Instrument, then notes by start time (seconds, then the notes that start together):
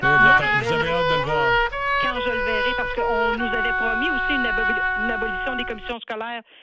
oboe
0.01 F#4
0.40 G#4
0.65 A#4
0.84 B4
1.27 A#4
1.71 C#5
2.14 B4
2.96 A#4
3.37 F#4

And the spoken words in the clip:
vous, avez hâte de le voir quand je le verrai, parce qu'on nous avait promis aussi une, abolition des commissions scolaires